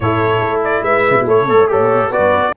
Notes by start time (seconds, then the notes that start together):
0.00 A2 E4 A4 C#5
0.40 A3
0.64 D5
0.82 G#3 B4 E5
1.25 A3 A4 C#5
1.49 A4
1.68 G4 A4 C#5
2.09 B3 F#4 B4 D5